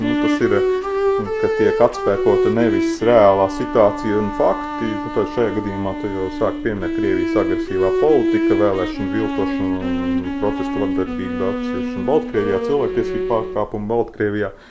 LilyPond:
\new Staff \with { instrumentName = "viola" } { \time 4/4 \tempo 4 = 141 d'4 fis'4 g'4 a'4~ | a'8 g'8 fis'4 e'4 d'4~ | d'1~ | d'1 |
e'2 fis'4 e'4~ | e'8 dis'8 cis'2 c'4 | cis'2 b2~ | b4 ais4 fis2 | }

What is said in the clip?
Nu, tas ir uh, ka tiek atspēkota nevis reālā situācija un fakti, nu, tad šajā gadījumā tu jau sāk pieminēt Krievijas agresīvā politika, vēlēšanu viltošanu un protestu vardarbību apsiešanu Baltkrievijā, cilvēktiesību pārkāpumu Baltkrievijā,